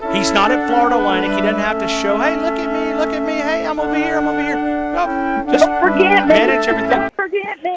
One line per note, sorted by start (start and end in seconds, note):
0.00 0.44 C#4
0.00 0.43 E4
0.00 0.83 A4
0.00 0.42 E5
0.43 1.68 D4
0.43 0.65 D4
0.43 1.26 F#5
0.65 0.86 C#4
0.88 1.06 B3
0.88 1.70 B4
1.06 1.24 A3
1.24 1.65 G3
1.24 3.76 E5
1.67 3.75 A3
1.67 3.74 C#4
1.67 5.85 A4
3.74 4.58 D3
3.74 4.99 D4
3.74 5.01 F#5
4.60 5.01 D4
5.01 5.44 C#4
5.01 5.43 E4
5.01 5.44 G5
5.43 6.68 D4
5.43 5.84 D4
5.43 5.85 F#5
5.84 6.26 G3
5.84 6.26 B4
5.84 6.05 E5
6.05 6.16 F#5
6.16 6.26 G5
6.26 6.67 A3
6.26 6.88 A4
6.26 7.09 E5
6.67 7.09 A2
6.67 7.09 C#4
6.88 7.09 G4